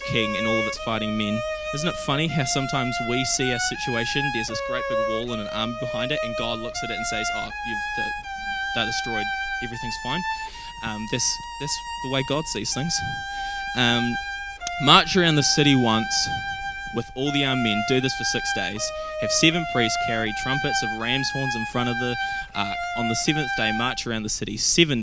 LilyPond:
\new Staff \with { instrumentName = "violin" } { \time 4/4 \tempo 4 = 80 cis''4 dis''2 f''4~ | f''8 fis''8 gis''4 cis''4 dis''4~ | dis''4 f''4 gis''4 g''4~ | g''4 a''4 ais''2~ |
ais''4 g''2~ g''8 f''8 | g''2. f''4 | g''4 dis''4 f''4 g''4 | gis''4 g''4 f''4 g''4 | }